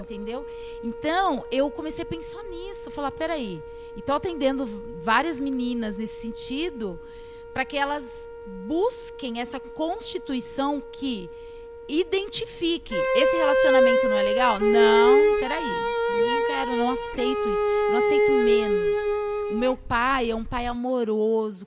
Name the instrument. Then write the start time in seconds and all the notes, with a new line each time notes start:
violin
0.00 A#4
12.90 C5
14.57 G#4
15.43 A#4
17.17 G#4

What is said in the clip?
entendeu? Então, eu comecei a pensar nisso, falar, peraí. E estou atendendo várias meninas nesse sentido, para que elas busquem essa constituição que identifique. Esse relacionamento não é legal? Não, peraí. Não quero, não aceito isso. Eu não aceito menos. O meu pai é um pai amoroso,